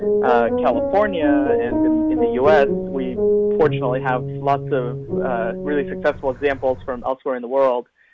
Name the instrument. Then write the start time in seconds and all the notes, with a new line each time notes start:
tuba
0.00 G#3
0.24 A#3
0.48 B3
0.73 C#4
1.21 D4
1.45 A#3
1.71 D#4
2.16 A#3
2.44 G#3
2.67 F#3
3.16 G#3
3.64 C#3
5.10 F#3